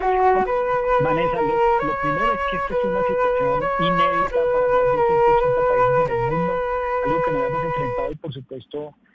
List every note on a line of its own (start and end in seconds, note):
0.00 0.45 F#4
0.45 1.35 B4
1.35 1.79 A#4
1.79 2.69 C#5
2.70 3.60 B4
3.60 4.28 C#5
4.31 4.96 B4
4.96 5.40 A#4
5.40 6.07 B4
6.08 6.30 A#4
6.30 8.10 B4